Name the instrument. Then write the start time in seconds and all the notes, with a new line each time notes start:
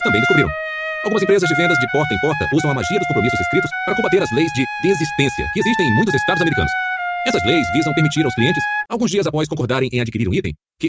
trumpet
0.00 F5
0.45 D#5
1.42 F5
1.87 F#5
2.30 G#5
2.57 F#5
2.80 F5
3.71 F#5
4.18 G#5
5.59 A5
6.07 G#5
6.51 F#5
6.98 F5
8.15 F#5
8.37 G#5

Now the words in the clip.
também descobriram. Algumas empresas de vendas de porta em porta usam a magia dos compromissos escritos para combater as leis de desistência que existem em muitos estados americanos. Essas leis visam permitir aos clientes, alguns dias após concordarem em adquirir um item, que